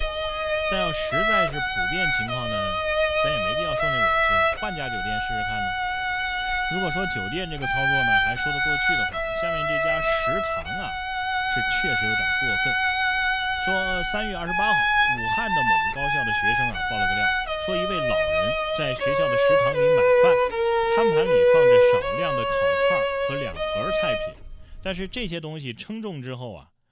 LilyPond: \new Staff \with { instrumentName = "violin" } { \time 4/4 \tempo 4 = 79 dis''4. e''8 fis''4 dis''4~ | dis''4 e''4 fis''2~ | fis''2 g''4 fis''4 | e''2 fis''2~ |
fis''2. gis''4 | a''4 gis''4 fis''4 dis''4~ | dis''4 cis''4 b'4 ais'4 | b'4 cis''2 dis''4 | }